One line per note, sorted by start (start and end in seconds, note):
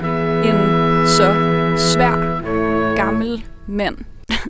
0.00 2.40 E3
0.00 2.42 B3
0.00 2.38 G#4
0.00 2.42 E5
2.38 3.20 A2
2.38 3.22 A3
2.38 3.18 E4
2.38 3.24 C#5